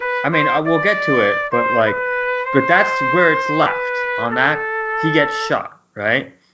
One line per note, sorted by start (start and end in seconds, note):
0.00 0.29 B4
0.31 0.62 C5
0.65 1.51 D5
1.51 1.82 C5
1.85 2.45 B4
2.45 3.65 C5
3.65 4.27 B4
4.30 5.51 A4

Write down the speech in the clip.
I mean, I will get to it, but like, but that's where it's left. On that, he gets shot, right?